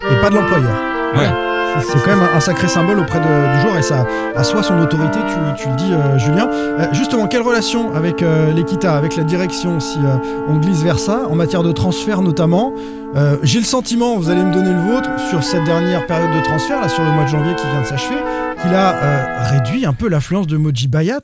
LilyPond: <<
  \new Staff \with { instrumentName = "flute" } { \time 4/4 \tempo 4 = 97 d''4 e''4 f''4 g''4~ | g''4 f''4 c''4 d''4 | e''4. f''2~ f''8 | e''1~ |
e''1~ | e''2. fis''4~ | fis''4 gis''4 a''4 g''4 | fis''2 e''2 | }
  \new Staff \with { instrumentName = "oboe" } { \time 4/4 ais'8 a'8 g'4 c''4 d''4 | c''8. ais'16 a'4. g'8 f'4 | ais'4 a'2.~ | a'1~ |
a'1~ | a'1~ | a'4 b'4 a'4 b'4 | c''4 b'8 a'8 gis'2 | }
  \new Staff \with { instrumentName = "clarinet" } { \time 4/4 g'8 f'8 e'4 f'2 | e'4 f'4. e'8 d'4~ | d'4 cis'4 d'2 | cis'1~ |
cis'1~ | cis'2. d'4~ | d'2 e'2~ | e'4 dis'4 b2 | }
  \new Staff \with { instrumentName = "bassoon" } { \time 4/4 g4 c'8 ais8 a4 ais4 | c'4 d'4 a4 ais8 a8 | g4 a4 d2 | a1~ |
a1~ | a2. d'4 | c'4 b4 c'4 b4 | a4 b4 e2 | }
>>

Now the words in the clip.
et pas de l'employeur. Ouais. C'est quand même un, sacré symbole auprès du joueur et ça assoit son autorité, tu, le dis, euh, Julien. Euh, justement, quelle relation avec euh, l'Equita, avec la direction, si on glisse vers ça, en matière de transfert notamment? Euh, J'ai le sentiment, vous allez me donner le vôtre, sur cette dernière période de transfert, là, sur le mois de janvier qui vient de s'achever, qu'il a euh, réduit un peu l'influence de Moji Bayat.